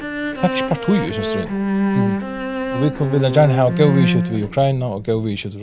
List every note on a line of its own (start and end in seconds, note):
0.00 0.35 D4
0.35 0.71 C4
0.71 1.08 A#3
1.09 1.46 A3
1.48 2.21 G3
2.21 2.95 C4
2.97 3.67 C3
3.67 4.41 F3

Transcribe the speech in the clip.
vi tek inte parti i sin ströjna. Mhm. Og Och vi kunde vilja gärna ha gå vidskift vid Ukraina och gå vidskift vid